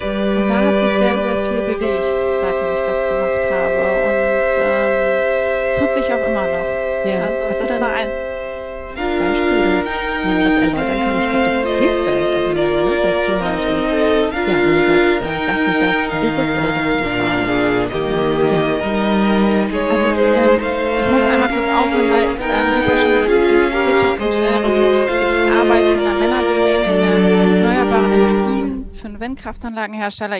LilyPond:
<<
  \new Staff \with { instrumentName = "violin" } { \time 4/4 \tempo 4 = 67 d''2 e''2~ | e''1~ | e''2 f''4 g''4 | f''4 dis''4 d''4 dis''4 |
f''4 g''4 f''2 | dis''2 cis''8 c''8 f''4~ | f''4 g''4 f''4 dis''4 | f''8 dis''8 d''2 ais'4 | }
  \new Staff \with { instrumentName = "violin" } { \time 4/4 b'2 c''2~ | c''1~ | c''2 ais'2 | c''2 ais'4. a'8 |
ais'2.~ ais'8 gis'8 | g'4 ais'4 gis'4 c''4 | ais'8 gis'8 ais'8 gis'4 ais'8 c''4~ | c''4 ais'4 a'4 g'4 | }
  \new Staff \with { instrumentName = "viola" } { \time 4/4 g'1~ | g'1~ | g'2 f'4 dis'4 | c'4 f'2 dis'4 |
f'4 dis'2 d'4 | ais4 dis'2~ dis'8 c'8 | cis'4 dis'4 f'8 g'8 gis'8 fis'8 | f'2 d'2 | }
  \new Staff \with { instrumentName = "cello" } { \time 4/4 g2 c'2~ | c'1~ | c'2 d'4 dis'4 | a2 ais4 c'4 |
d'4 dis'4 dis4 ais,4 | dis4 g4 gis4 a4 | ais4 b4 cis'4 gis4 | a4 ais4 fis4 g4 | }
>>